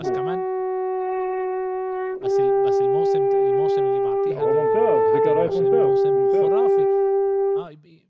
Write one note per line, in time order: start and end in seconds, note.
0.02 2.21 F#4
2.21 4.38 G4
4.38 5.47 A4
5.47 7.66 G4